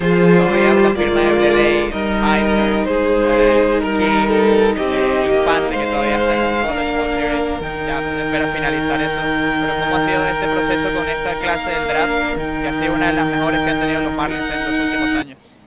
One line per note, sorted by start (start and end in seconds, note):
0.00 0.46 F3
0.00 0.96 F4
0.00 0.47 G#4
0.00 0.95 C5
0.47 0.95 G3
0.47 0.96 G4
0.95 1.91 G#3
0.95 1.91 A#3
0.95 1.89 F4
0.95 1.90 D5
1.89 2.86 G3
1.89 6.65 D#4
1.89 2.87 A#4
1.89 2.85 D#5
2.85 3.82 G#3
2.85 3.82 G#4
2.85 3.79 C5
3.79 4.77 G3
3.79 4.74 A#4
3.79 4.28 A#4
4.28 4.75 A4
4.75 5.26 C4
4.75 5.70 G4
4.75 5.70 D#5
5.27 5.73 A#3
5.70 6.66 G#3
5.70 6.65 C5
5.70 7.61 F5
6.66 7.60 A#3
6.66 7.61 D4
6.66 15.22 A#4
7.60 11.41 D#3
7.60 11.91 D#4
7.60 11.40 G5
11.40 12.36 A#3
11.40 12.35 F5
11.91 12.37 D4
12.36 14.26 D#3
12.36 15.22 D#4
12.36 14.29 G5
14.28 15.22 D#4
14.28 15.22 F#5